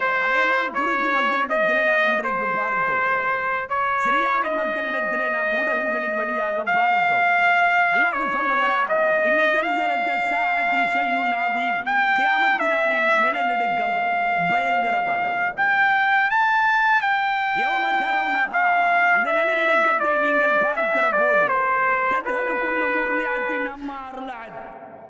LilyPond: \new Staff \with { instrumentName = "trumpet" } { \time 4/4 \tempo 4 = 81 c''4 cis''4 dis''4 c''4~ | c''4 cis''4 dis''2~ | dis''4 f''2 cis''4 | dis''4 f''2. |
g''4 e''4 f''2~ | f''4 g''4 a''4 g''4~ | g''4 f''4 e''4 d''4 | e''8 d''8 c''4 b'2 | }